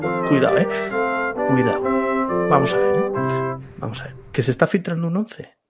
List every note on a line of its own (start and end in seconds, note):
0.00 0.46 F3
0.00 0.47 C4
0.00 0.45 A4
0.00 0.22 F5
0.22 0.44 D#5
0.45 0.91 G3
0.45 0.90 G4
0.45 0.90 A#4
0.45 0.68 D5
0.69 0.90 E5
0.90 1.34 A3
0.90 1.34 C4
0.90 1.35 A4
0.90 1.35 F5
1.34 1.79 B3
1.34 1.80 D4
1.34 2.24 G4
1.34 1.82 D5
1.82 2.48 C4
1.82 2.27 C4
1.82 2.28 E5
2.27 2.70 F3
2.27 2.67 A4
2.27 3.13 D5
2.48 2.57 B3
2.57 2.67 A3
2.67 3.15 G3
2.67 3.12 B3
2.67 3.56 G4
3.13 3.60 C3
3.13 3.59 E4
3.13 3.58 C5